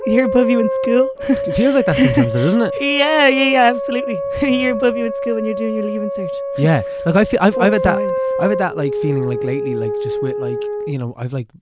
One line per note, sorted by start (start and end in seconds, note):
0.00 1.15 C5
1.16 7.51 C#5
7.51 8.66 C5
8.66 10.97 G#4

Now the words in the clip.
A year above you in school? it feels like that sometimes though, doesn't it yeah, yeah, yeah, absolutely. a year above you in school when you're doing your leaving cert. yeah like I feel I've, I've had that. I've had that like feeling like lately, like just with like you know, I've like